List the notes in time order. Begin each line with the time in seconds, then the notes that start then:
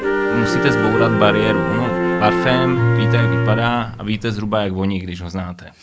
0.00 G3 D4 G4 A#4
0.48 F3
0.92 E3 C4
1.83 F3 F4 A4
2.75 A#2 C#4 A#4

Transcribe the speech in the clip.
musíte zbourat bariéru. Ono, parfém, víte, jak vypadá a víte zhruba, jak voní, když ho znáte.